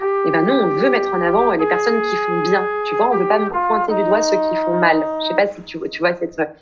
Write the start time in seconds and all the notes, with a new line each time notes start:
0.00 G4
1.59 G#4
3.11 G4
3.53 F4
3.89 D#4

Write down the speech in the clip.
Et ben nous, on veut mettre en avant les personnes qui font bien. Tu vois, on veut pas pointer du doigt ceux qui font mal. Je sais pas si tu, tu vois cette,